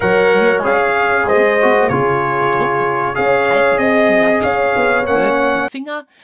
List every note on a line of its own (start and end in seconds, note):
0.00 0.63 F#3
0.00 0.62 A#4
0.00 1.26 C#5
0.00 0.61 F#5
0.63 1.24 C#4
0.63 1.57 G#4
0.63 1.28 F5
1.24 1.87 G#3
1.24 1.89 C5
1.24 1.88 D#5
1.61 1.90 F#4
1.88 3.16 C#3
1.88 3.14 F4
1.88 3.15 G#4
1.88 3.15 C#5
3.14 3.78 C#4
3.14 5.04 G#4
3.14 3.80 C#5
3.14 3.77 F5
3.77 4.41 C4
3.77 4.41 D#5
3.77 4.43 D#5
4.42 4.74 C#4
4.42 5.68 C#5
4.42 5.05 F5
4.76 5.06 B3
5.06 5.68 A#3
5.06 5.68 C#4
5.06 5.68 F#5